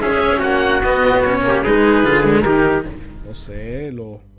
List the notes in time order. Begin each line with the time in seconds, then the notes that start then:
0.00 C#4 G#4 E5
0.38 A#3 F#4 F#5
0.83 B3 D#5
1.22 C#4 C#5
1.41 A#3
1.48 G4
1.63 G#3 D#4 G#4 B4
2.04 D3 F4
2.23 G#3
2.41 D#3 D#4 G4 A#4